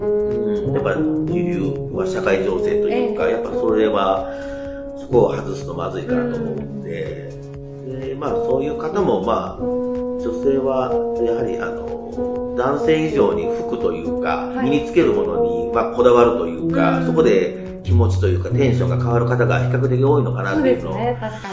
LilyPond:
\new Staff \with { instrumentName = "tuba" } { \time 4/4 \tempo 4 = 94 gis4 cis8 dis8 f8 cis8 fis4 | gis4 ais8 b8 cis'2 | cis1~ | cis4 ais4 fis4 b4~ |
b4 ais2 b4 | ais8 gis8 ais4 b4 ais8 gis8 | ais4 b4 e4 fis4 | fis,4 b,2. | }